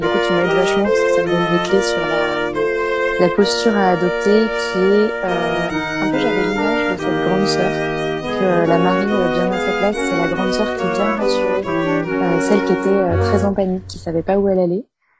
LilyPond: <<
  \new Staff \with { instrumentName = "violin" } { \time 4/4 \tempo 4 = 142 d''4 dis''4 c''4 dis''4 | d''2 c''2 | d''1~ | d''8 dis''4 fis''4 f''4.~ |
f''8 dis''2.~ dis''8~ | dis''8 cis''4 dis''4 f''4 fis''8~ | fis''8 dis''4 cis''4 b'4 cis''8~ | cis''8 ais'2~ ais'8 fis'4 | }
  \new Staff \with { instrumentName = "trumpet" } { \time 4/4 ais'2 c''4 a'4 | ais'2 c''2 | ais'1~ | ais'2~ ais'8 b'4 ais'8~ |
ais'8 g'2. gis'8~ | gis'8 fis'2 gis'4 fis'8~ | fis'2 e'8 d'4 g'8~ | g'8 fis'2~ fis'8 cis'4 | }
  \new Staff \with { instrumentName = "saxophone" } { \time 4/4 f'4 g'4 f'2~ | f'1~ | f'1~ | f'8 ais4 dis'2 d'8~ |
d'8 ais2. b8~ | b8 cis'4 b2 cis'8~ | cis'8 b4 ais4 b4 e'8 | d'8 cis'2~ cis'8 ais4 | }
  \new Staff \with { instrumentName = "tuba" } { \time 4/4 ais4 g4 a4 f4 | ais2 a2 | ais1~ | ais8 fis8 f8 dis4 gis4 ais8~ |
ais8 dis2. gis8~ | gis8 ais4 b4 gis4 ais8~ | ais8 b4 fis4 g4 e8~ | e8 fis2~ fis8 fis,4 | }
>>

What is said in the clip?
du coup tu m'aides vachement parce que ça me donne des clés sur la la posture à adopter qui est euh, un peu j'avais l'image de cette grande sœur que euh, la Marie bien à sa place. C'est la grande sœur qui vient rassurer celle qui était très en panique qui savait pas où elle allait.